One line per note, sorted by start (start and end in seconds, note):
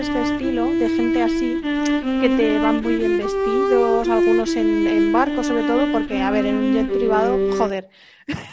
0.00 0.41 D4
0.42 1.63 E4
1.63 2.02 D4
2.02 2.40 C4
2.40 2.80 D4
2.84 3.01 E4
3.01 3.21 F4
3.21 4.02 G4
4.04 4.44 F4
4.44 5.26 E4
5.26 6.07 D4
6.09 6.88 C4
6.88 7.69 G3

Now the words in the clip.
este estilo, de gente así, que te van muy bien vestidos, algunos en, en barco sobre todo, porque, a ver, en un jet privado, joder,